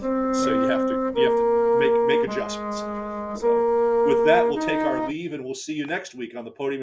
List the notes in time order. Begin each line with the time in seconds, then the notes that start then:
0.00 C4
1.14 A#3
2.25 G#3
3.41 A#3
4.54 D#4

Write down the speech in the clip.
and so Right. you have to you have to make make adjustments. So, with that, we'll take our leave, and we'll see you next week on the Podium